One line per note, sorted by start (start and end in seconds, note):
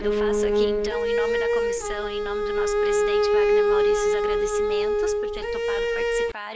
0.00 0.90 G#3
0.90 1.80 A#4
1.80 5.43 G#4
5.43 6.32 A#4